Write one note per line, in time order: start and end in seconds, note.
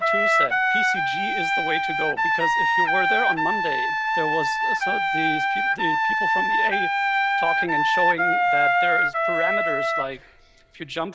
0.00 0.48 E5
0.50 0.95 F#5
0.95 2.15 G5
2.16 2.40 A5
2.40 2.86 A#5
2.86 3.34 G5
3.36 4.80 A5
4.80 5.76 G5
5.78 6.70 A5
6.70 7.66 G5
7.67 8.15 A5
8.17 9.13 F5
9.13 10.09 E5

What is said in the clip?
too said PCG is the way to go because if you were there on Monday, there was uh, so these people, the people from EA talking and showing that there is parameters like if you jump